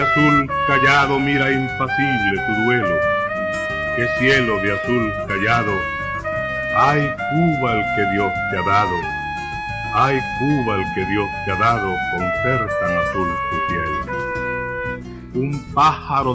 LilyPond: \new Staff \with { instrumentName = "trumpet" } { \time 4/4 \tempo 4 = 128 e''4 cis''4 fis''2 | g''4 fis''4 d''4 dis''4~ | dis''2.~ dis''16 cis''8.~ | cis''4~ cis''16 dis''2 f''8.~ |
f''2~ f''16 ais''4 gis''8.~ | gis''1~ | gis''4 fis''4 e''4 d''4 | cis''2 b'2 | }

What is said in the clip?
azul callado mira impasible tu duelo, qué cielo de azul callado, ay Cuba el que Dios te ha dado, ay Cuba el que Dios te ha dado con ser tan azul tu cielo. Un pájaro